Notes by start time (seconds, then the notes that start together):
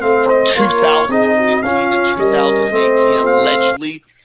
0.00 A3 C4 C5 F5
0.28 D#5
0.55 A#3 F4 A#4 C#5
1.08 C4 D#4 G#4 D#5
1.36 F#4
1.62 C#4 F4 F5
2.18 G3 A#4 D#5
2.70 A3 C4 C5
3.25 F5